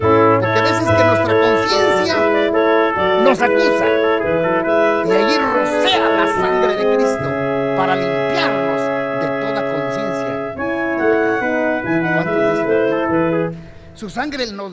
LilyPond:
<<
  \new Staff \with { instrumentName = "clarinet" } { \time 4/4 \tempo 4 = 142 a'4 cis''4 e''4 cis''4 | d''4 e''8 d''8 cis''4 d''4 | b'4 cis''4 b'4 e''4 | cis''4 b'4 cis''4 dis''4~ |
dis''8 e''2.~ e''8~ | e''1~ | e''4 gis''4 fis''2 | gis''8 fis''8 e''4 c''4 b'4 | }
  \new Staff \with { instrumentName = "trumpet" } { \time 4/4 e'4 a'4 b'4 a'4~ | a'4 b'4 a'2 | b'4. a'8 gis'8 a'8 b'4 | a'4. gis'8 a'2 |
gis'1~ | gis'1~ | gis'4 cis''2 b'4~ | b'2~ b'8 a'4 gis'8 | }
  \new Staff \with { instrumentName = "horn" } { \time 4/4 cis'4 e'2. | fis'4 e'2 fis'4 | e'1~ | e'4 d'4 e'4 fis'4 |
c'4 cis'2.~ | cis'1~ | cis'4 e'2 dis'4 | e'8 dis'8 e'2. | }
  \new Staff \with { instrumentName = "tuba" } { \time 4/4 a,2 gis,4 a4 | gis8 fis8 gis4 a4 fis4 | gis4 a4 e8 fis8 gis4 | a4 b4 a8 gis8 fis4 |
gis4 cis2.~ | cis1~ | cis4 cis'4 a4 b4 | e4 gis4 a4 e4 | }
>>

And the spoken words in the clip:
Porque a veces que nuestra conciencia nos acusa. Y allí rocea la sangre de Cristo para limpiarnos de toda conciencia de pecado. ¿Cuántos dicen amén? Su sangre nos